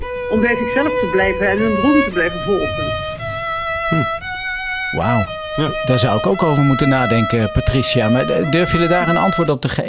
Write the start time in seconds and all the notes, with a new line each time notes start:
0.01 B4
1.57 C#5
2.12 D#5
3.18 E5
4.21 F#5
5.01 E5
5.25 D#5
6.33 E5
7.39 D#5
8.43 E5